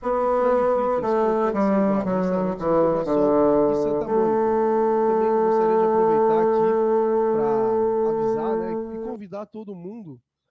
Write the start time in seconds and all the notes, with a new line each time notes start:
0.02 B3
1.01 A3
1.53 G3
2.04 F#3
2.59 E3
3.04 D3
4.05 A3